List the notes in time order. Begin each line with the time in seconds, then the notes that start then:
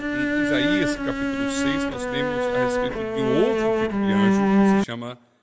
0.00 D4
0.96 C#4
1.92 B3
2.93 A3
3.90 G3